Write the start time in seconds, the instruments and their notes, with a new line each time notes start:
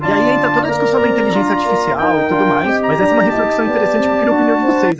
0.00 tuba D4, trombone F4, horn D5, trumpet A5
0.64 tuba A#3, trombone A#4, trumpet A#5
1.00 tuba C4
1.32 tuba D4, trombone F4
1.65 tuba A#3
1.97 trombone D#4, tuba D#4, horn A#4, trumpet G5
2.30 tuba D4, trombone F4
2.62 tuba C4, trombone G4, horn D#5
2.82 trumpet A#5
2.98 tuba D4, horn D5
3.29 tuba D#4, horn D#5, trumpet A5
3.65 tuba B3, horn D5
3.96 tuba C4
4.28 tuba D4, trombone F#4
4.61 horn C5